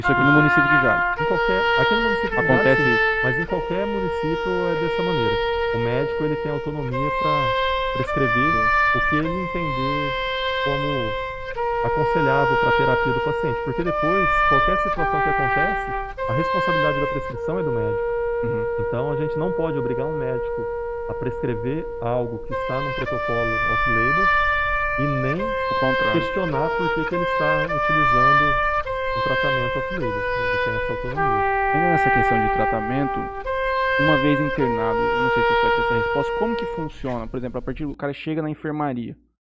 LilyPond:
\new Staff \with { instrumentName = "oboe" } { \time 4/4 \tempo 4 = 52 f'4 ais'4 a'4 ais'4~ | ais'2 c''4 d''4 | c''2 ais'2 | d''4 g'4 c''4 ais'4~ |
ais'2.~ ais'8 c''8 | d''2 c''4 ais'8 c''8 | d''4 c''4 b'4 g'4~ | g'4 c''4 ais'2 | }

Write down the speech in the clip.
Isso aqui no município de Jales? Em qualquer, aqui no município de Acontece Jales, isso. Mas em qualquer município é dessa maneira. O médico ele tem autonomia para prescrever Sim. o que ele entender como aconselhável para a terapia do paciente. Porque depois, qualquer situação que acontece, a responsabilidade da prescrição é do médico. Uhum. Então a gente não pode obrigar um médico a prescrever algo que está num protocolo off-label e nem questionar por que, que ele está utilizando um tratamento off-label. Ele tem essa autonomia. Ainda nessa questão de tratamento, uma vez internado, eu não sei se você vai ter essa resposta, como que funciona? Por exemplo, a partir do cara chega na enfermaria,